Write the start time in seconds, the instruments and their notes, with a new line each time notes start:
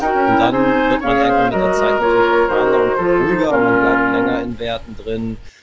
0.00 bassoon D#4, clarinet F#4, oboe A#4, flute G5
0.13 bassoon C#4
0.28 clarinet E4
0.50 bassoon C4, clarinet D#4, oboe C5, flute G#5
1.00 bassoon C#4, clarinet G#4, oboe C#5, flute F5
1.28 oboe C5
1.50 bassoon F#3, clarinet F#4, oboe A#4, flute D#5
1.76 bassoon G#3
1.98 bassoon A#3, clarinet F4, flute C#5
2.47 bassoon D#3, clarinet F#4, flute C5
2.96 bassoon F3, clarinet F4, oboe A4
3.25 clarinet D#4
3.48 bassoon A#2, clarinet C#4, oboe F4, flute A#4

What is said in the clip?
Und dann wird man irgendwann mit der Zeit natürlich erfahrener und auch ruhiger, man bleibt länger in Werten drin